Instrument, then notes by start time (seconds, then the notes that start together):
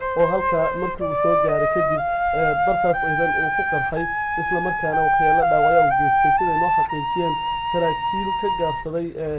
flute
0.00 C5
0.99 D5
1.48 D#5
1.97 F5
2.93 G5
3.94 G#5
4.92 G5
5.41 F5
5.90 G5
6.37 A5
6.88 A#5